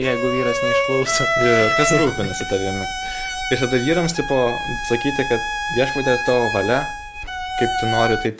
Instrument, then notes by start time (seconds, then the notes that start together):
violin
0.03 C#5
1.05 E5
2.06 F#5
4.14 G#5
7.27 F#5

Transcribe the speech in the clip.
jeigu vyras neišklauso. Jo, kas rūpinasi tavimi. Ir tada vyrams, tipo, sakyti, kad viešpatė tavo valia, kaip tu nori, taip